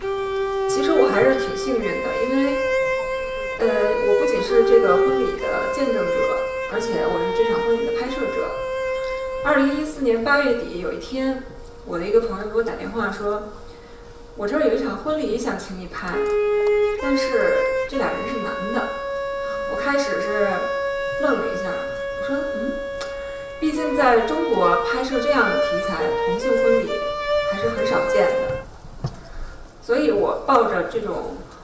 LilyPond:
\new Staff \with { instrumentName = "violin" } { \time 4/4 \tempo 4 = 67 g'2 c''2 | b'4 g'4 c''4. ais'8~ | ais'4 c''2 ais'4~ | ais'1~ |
ais'2 gis'4 c''4 | cis''1~ | cis''2~ cis''8 b'8 ais'4 | d''4 ais'8 c''8 d''4 c''4 | }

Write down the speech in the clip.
其实我还是挺幸运的，因为，呃，我不仅是这个婚礼的见证者，而且我是这场婚礼的拍摄者。二零一四年八月底有一天，我的一个朋友给我打电话说，我这儿有一场婚礼想请你拍，但是这俩人是男的。我开始是愣了一下，我说嗯，毕竟在中国拍摄这样的题材，同性婚礼还是很少见的，所以我抱着这种